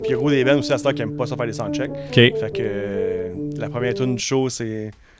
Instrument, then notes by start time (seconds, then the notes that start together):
tuba
0.00 A3
0.41 D4
0.82 D3
1.64 D4
1.88 C#4
2.09 B3
2.29 A3
2.52 G3
2.92 A3
3.33 D3
3.78 G3